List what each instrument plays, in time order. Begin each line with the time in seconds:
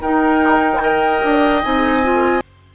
0.00 bassoon D#4, clarinet D#4, oboe A#4, flute G5
0.79 clarinet A#4, oboe D#5
1.23 bassoon D4
1.63 bassoon C4, clarinet D#4, flute G#5
2.03 clarinet F4